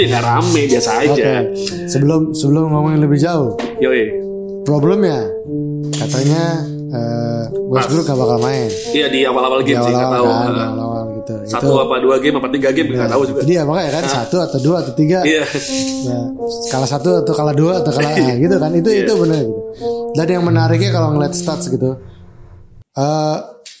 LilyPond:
\new Staff \with { instrumentName = "tuba" } { \time 4/4 \tempo 4 = 88 ais,4 ais8 a8 g8 f8 dis4 | f4 ais8 a8 g4 a4 | d2. g4 | a4 ais2 c'4 |
cis'4 ais4 c'4 cis'4~ | cis'2. c'4 | ais4 a4 ais4 c'4 | a4 ais4 ais,4 f4 | }